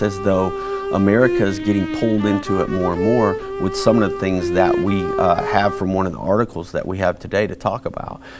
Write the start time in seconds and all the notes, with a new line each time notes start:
0.00 G4
1.21 F4
1.44 D#4
2.19 D4
2.44 G4
2.68 F#4
2.80 G4
2.94 A4
3.39 G4
4.38 F4
4.86 G4
5.35 G#4
5.61 G4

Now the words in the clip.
as though America is getting pulled into it more and more with some of the things that we uh, have from one of the articles that we have today to talk about,